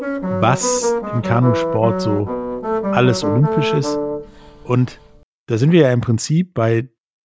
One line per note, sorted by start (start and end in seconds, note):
0.00 0.20 C#4
0.21 0.60 F#3
0.60 0.80 B3
0.81 1.01 A#3
1.01 1.21 G#3
1.22 1.40 F#3
1.40 1.80 E3
1.81 2.21 F#3
2.25 2.62 B2
2.62 2.82 A3
2.82 3.02 G3
3.02 3.20 F#3
3.20 3.40 D3
3.41 3.81 A3
3.81 4.21 D3